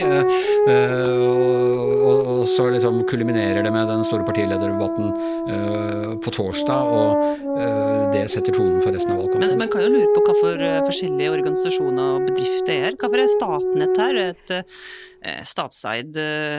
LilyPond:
\new Staff \with { instrumentName = "horn" } { \time 4/4 \tempo 4 = 134 fis'4 gis'4 fis'2 | gis'4 fis'2 e'4~ | e'1~ | e'2~ e'8 d'4.~ |
d'8 cis'2 fis'4. | f'8 fis'4 gis'2 cis'8~ | cis'8 fis'2.~ fis'8~ | fis'4 gis'4 fis'2 | }